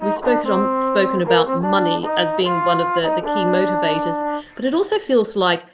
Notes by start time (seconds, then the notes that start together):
0.00 D#4
0.26 D4
0.44 C4
1.26 A#3
1.45 C4
1.61 D4
2.03 D#4
2.44 F4
3.03 D#4
3.24 D4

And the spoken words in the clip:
we've spoken on spoken about money as being one of the, the key motivators, but it also feels like